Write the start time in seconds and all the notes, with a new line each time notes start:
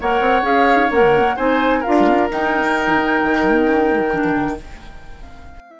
0.00 A#3 A#4 C#5 F#5
0.20 C4
0.42 C#4 G#4 F5
0.90 A#3 A#4 F#5
1.36 C4 D#4 C5 G#5
1.79 F4 A#4 F5
1.87 D4
2.29 D#4 G5
3.23 D#3
4.10 D4